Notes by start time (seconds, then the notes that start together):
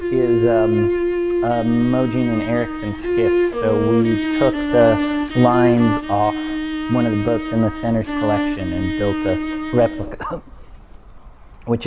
0.00 F4
1.49 D#4
3.03 F4
3.52 A#3
4.04 D#4
4.53 D4
5.30 D#4
5.51 F4
5.78 D4
6.02 D#4
8.06 D4
8.59 D#4